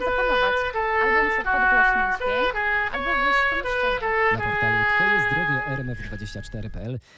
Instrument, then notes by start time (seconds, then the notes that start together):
oboe
0.00 B4
0.74 A4
1.44 F#4
2.20 B4
2.53 G#4
2.93 C#5
3.64 B4
4.01 A4
4.38 G#4